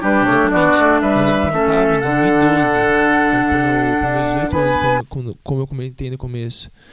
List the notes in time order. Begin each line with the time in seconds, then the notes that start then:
0.00 G3 D4 G4 B4
0.24 A3 C#5
0.50 B3 F#4 D5
0.78 A3
1.00 G3 B4 E5
1.52 A3 C#4 A4
2.00 D3 D4 F#5
4.00 D4
4.50 B3 B4 G#5